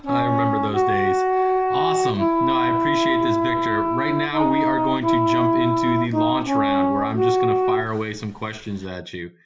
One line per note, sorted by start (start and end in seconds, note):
0.00 0.70 C#4
0.70 2.13 F#4
2.13 4.27 E4
4.29 4.99 D#4
4.99 6.06 E4
6.10 6.43 D#4
6.43 7.13 C#4
7.13 7.85 F#4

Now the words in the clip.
I remember those days. Awesome. No, I appreciate this, Viktor. Right now, we are going to jump into the launch round where I'm just going to fire away some questions at you.